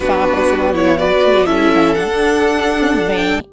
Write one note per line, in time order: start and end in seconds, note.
0.00 1.44 B3
0.00 0.73 D4
0.00 0.96 F#4
0.00 0.72 B4
0.73 0.97 E4
0.73 0.97 C#5
0.97 1.46 F#4
0.97 1.45 B4
0.97 1.45 D5
1.45 1.95 C#4
1.45 1.95 E4
1.45 3.40 A4
1.45 1.94 E5
1.94 3.40 D4
1.94 3.16 F#5
3.16 3.40 G5